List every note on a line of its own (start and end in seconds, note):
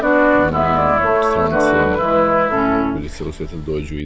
0.00 0.50 B3
0.00 0.49 D4
0.00 0.51 F#4
0.00 0.50 D5
0.49 0.99 G#3
0.49 0.98 B3
0.49 1.50 E4
0.49 0.76 E5
0.76 0.98 D5
0.98 1.51 A3
0.98 1.75 A3
0.98 1.47 C#5
1.50 1.99 D3
1.50 1.97 F#4
1.50 2.49 B4
1.75 1.86 G#3
1.86 1.98 F#3
1.97 2.48 E3
1.97 2.49 G#3
1.97 2.95 E4
2.49 2.98 A2
2.49 3.00 C#4
2.49 2.98 A4